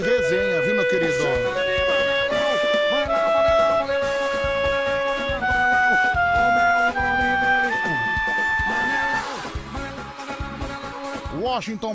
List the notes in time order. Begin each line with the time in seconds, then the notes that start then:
0.01 B4
1.55 C#5
2.29 D5
3.07 E5
3.87 C#5
5.40 F#5
6.14 F5
6.93 G5
7.68 A5